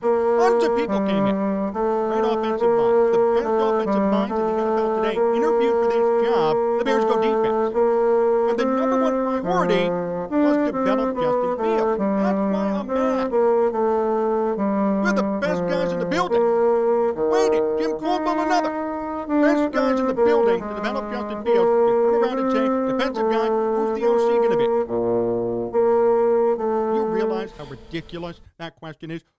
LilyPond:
\new Staff \with { instrumentName = "bassoon" } { \time 4/4 \tempo 4 = 70 ais4 g4 a4 ais4 | a8 g8 a4 ais2 | a4 ais4 c'4 f4 | d'8 c'8 b8 a8 g4 c'8 ais8 |
a4 g4 f4 ais4 | dis4 dis'4. d'8 c'8 ais8 | gis4 ais4 c'4 a4 | ais4 ais,4 ais4 a4 | }